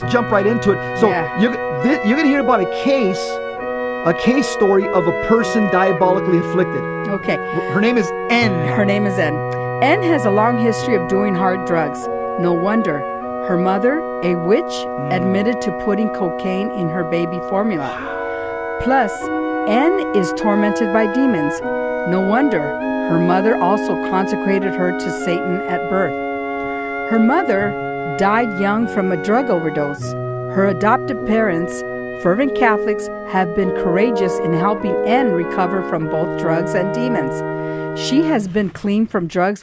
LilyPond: <<
  \new Staff \with { instrumentName = "trumpet" } { \time 4/4 \tempo 4 = 50 dis''4. e''8 fis''4 dis''4 | e''8 dis''8 cis''2 dis''4~ | dis''2 cis''4 dis''4~ | dis''2. fis''4~ |
fis''4 gis''4 fis''4 gis''4~ | gis''8 fis''8 f''2. | fis''4 dis''2.~ | dis''8 cis''8 b'4 ais'2 | }
  \new Staff \with { instrumentName = "horn" } { \time 4/4 b'2 cis''4 b'4~ | b'2 ais'4 b'4~ | b'2 cis''4 b'4~ | b'2. ais'4 |
b'2~ b'8 a'8 gis'4~ | gis'1 | ais'4 fis'2 gis'4 | dis'4. f'8 g'2 | }
  \new Staff \with { instrumentName = "trombone" } { \time 4/4 fis'1 | e'8 fis'8 gis'4 fis'2~ | fis'1~ | fis'2. e'4 |
fis'4 e'4 dis'2~ | dis'4 cis'2.~ | cis'4 b2. | ais4 b8 cis'8 dis'2 | }
  \new Staff \with { instrumentName = "tuba" } { \time 4/4 b,4 b4 ais4 b8 ais8 | gis8 fis8 e4 fis4 b,4~ | b,4 b4 ais4 b4~ | b2. cis'4 |
dis'4 e'4 b4 c'4~ | c'4 cis'2 cis4 | fis4 b,4 b4 gis4 | g4 gis4 dis2 | }
>>